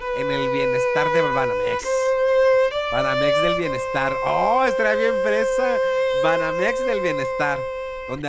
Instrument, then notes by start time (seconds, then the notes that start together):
violin
0.00 B4
1.83 C5
2.71 D5
3.63 C5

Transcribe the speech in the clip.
en el bienestar de Banamex. Banamex del bienestar. Oh, estaría bien fresa. Banamex del bienestar. Donde